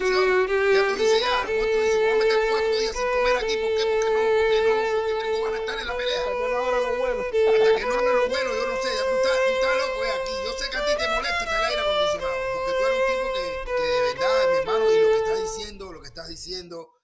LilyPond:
\new Staff \with { instrumentName = "violin" } { \time 4/4 \tempo 4 = 123 fis'4 g'4 a'8 b'8 a'4~ | a'2 b'4 a'4~ | a'1 | b'2. a'4 |
b'4 c''2.~ | c''2 d''8 e''8 f''8 e''8 | d''4 c''2. | b'4 c''4 a'2 | }